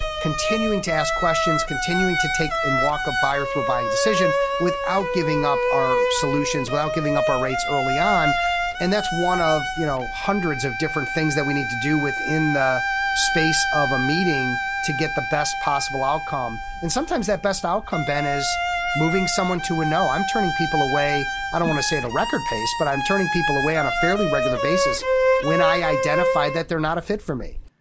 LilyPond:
\new Staff \with { instrumentName = "violin" } { \time 4/4 \tempo 4 = 72 dis''4 e''4 fis''4 e''8 fis''8 | cis''2 b'2 | dis''4 f''4. fis''4. | g''1~ |
g''1~ | g''4. f''2 g''8~ | g''2 gis''8 ais''4 gis''8~ | gis''8 f''8 dis''8 cis''8 c''8 cis''8 c''4 | }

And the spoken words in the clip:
continuing to ask questions, continuing to take and walk a buyer through a buying decision without giving up our solutions, without giving up our rates early on. And that's one of, you know, hundreds of different things that we need to do within the space of a meeting to get the best possible outcome. And sometimes that best outcome, Ben, is moving someone to a no. I'm turning people away. I don't want to say at a record pace, but I'm turning people away on a fairly regular basis when I identify that they're not a fit for me.